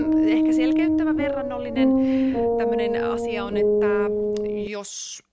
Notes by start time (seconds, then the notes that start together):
0.00 D#4
1.17 C#4
1.75 C4
2.33 A#3
3.51 G#3